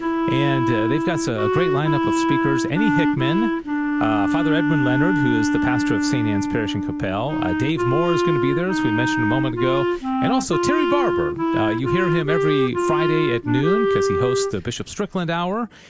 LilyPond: \new Staff \with { instrumentName = "clarinet" } { \time 4/4 \tempo 4 = 132 e'2. fis'4 | e'2 d'4 e'4 | d'1~ | d'1 |
dis'4 f'2 dis'4~ | dis'4 f'4 c'4 f'4~ | f'4 e'4 f'4 g'4 | f'4. d'8 g'2 | }